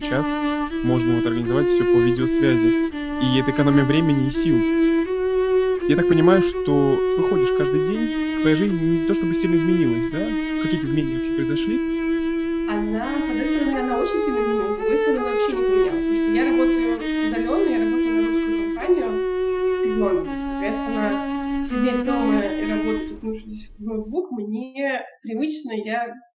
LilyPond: \new Staff \with { instrumentName = "viola" } { \time 4/4 \tempo 4 = 83 d'4 e'4 f'4 e'4 | d'2 e'4 fis'4 | f'4 fis'2 dis'4 | e'2 dis'4 e'4~ |
e'2 dis'4 gis'4~ | gis'8 a'8 gis'8 fis'8 e'4. dis'8 | e'2 fis'2 | cis'2 b8 cis'8 dis'4 | }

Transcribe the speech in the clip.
час, можно вот организовать все по видеосвязи. И это экономия времени и сил. Я так понимаю, что выходишь каждый день, твоя жизнь не то чтобы сильно изменилась, да? Какие-то изменения вообще произошли? Она, с одной стороны, она очень сильно изменилась, с другой стороны, она вообще не поменялась. Потому что я работаю удаленно, я работаю на русскую компанию из Лондона. Соответственно, сидеть дома и работать, уткнувшись в ноутбук, мне привычно, я